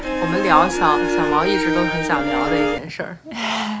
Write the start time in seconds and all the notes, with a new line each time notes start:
0.00 C4 D#4 C5 G#5
0.69 D4 F4 A#4
1.40 D#4 G5
2.08 A#3 D4 F5
2.43 G#4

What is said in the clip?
我们聊小小毛一直都很想聊的一件事儿。